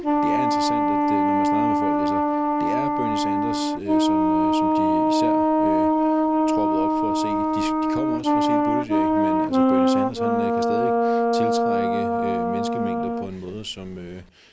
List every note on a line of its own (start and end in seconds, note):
0.00 3.79 D4
3.81 8.21 D#4
8.21 8.84 D4
8.86 9.48 D#4
9.48 10.11 C4
10.12 13.28 A#3